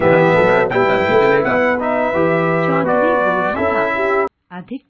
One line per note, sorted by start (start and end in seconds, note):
0.00 0.36 E3
0.00 0.70 B3
0.00 0.34 G4
0.00 0.69 E5
0.34 0.72 F#3
0.34 0.70 A4
0.70 1.08 G3
0.70 1.78 E4
0.70 3.56 B4
0.70 1.41 G5
1.09 1.44 A3
1.43 2.13 B3
1.43 1.79 F#5
1.80 2.14 D#4
1.80 2.86 E5
2.13 2.83 E3
2.13 2.84 G4
2.83 3.54 B3
2.83 3.55 F#4
2.83 3.55 D5
3.55 4.28 C#4
3.55 4.28 E4
3.55 3.92 A4
3.55 4.27 E5
3.95 4.28 G4